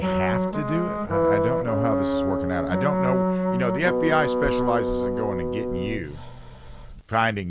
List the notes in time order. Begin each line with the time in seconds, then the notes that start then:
0.00 F#3
0.52 G#3
1.08 E3
1.65 C#3
2.70 F#3
3.81 B2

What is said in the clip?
have to do it. I, I, don't know how this is working out. I don't know. You know, the FBI specializes in going and getting you, finding